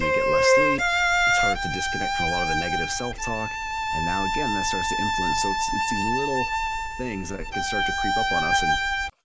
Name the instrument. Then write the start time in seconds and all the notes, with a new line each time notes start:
violin
0.00 C5
0.78 F5
1.55 G5
3.17 A5
7.51 G5